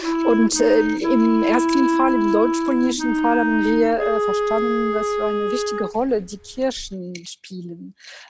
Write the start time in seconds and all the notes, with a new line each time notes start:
0.00 E4
0.51 D#4
1.00 E4
2.96 D#4
3.96 G#4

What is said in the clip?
Und äh, im ersten Fall, im deutsch-polnischen Fall, haben wir äh, verstanden, was für eine wichtige Rolle die Kirchen spielen.